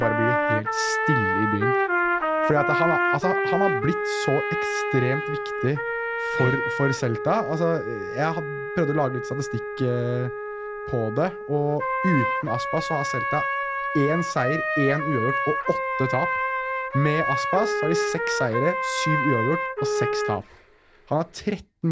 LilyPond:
\new Staff \with { instrumentName = "trumpet" } { \time 4/4 \tempo 4 = 94 d'4 a'4. g'8 f'8 dis'8 | f'4 g'4 gis'2~ | gis'4 ais'2 gis'4~ | gis'1~ |
gis'2~ gis'8 c''4 cis''8~ | cis''2~ cis''8 dis''4 cis''8~ | cis''8 c''2 cis''4 gis'8~ | gis'8 ais'8 c''2 gis'4 | }